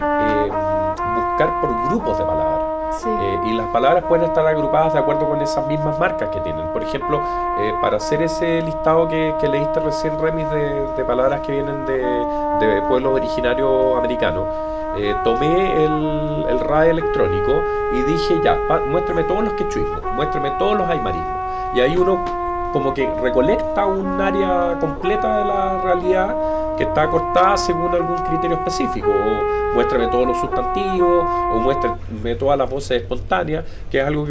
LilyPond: \new Staff \with { instrumentName = "trombone" } { \time 4/4 \tempo 4 = 60 d'8 dis'8 f'4 dis'4 f'4 | dis'2. f'4 | dis'1 | d'4 dis'2 fis'4 |
dis'4 gis'2. | fis'2 f'4 dis'4 | cis'4 fis'4 dis'4 f'4 | fis'4 gis'4 fis'16 f'16 fis'8 f'4 | }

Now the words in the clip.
eh, buscar por grupos de palabras. Sí. Eh, y las palabras pueden estar agrupadas de acuerdo con esas mismas marcas que tienen. Por ejemplo, eh, para hacer ese listado que, que leíste recién, Remis, de, de palabras que vienen de, de pueblos originarios americanos, eh, tomé el, el RAE electrónico y dije, ya, pa- muéstrame todos los quechuismos, muéstrame todos los aymarismos. Y ahí uno como que recolecta un área completa de la realidad que está cortada según algún criterio específico. O muéstrame todos los sustantivos, o muéstrame todas las voces espontáneas, que es algo que